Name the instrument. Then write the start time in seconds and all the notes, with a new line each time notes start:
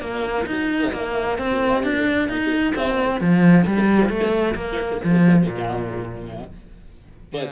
cello
0.00 A#3
0.46 D#4
0.92 A#3
1.38 C4
1.83 D4
2.28 D#4
2.75 C4
3.20 F3
3.66 G3
4.09 A3
4.55 A#3
5.04 F3
5.46 A#2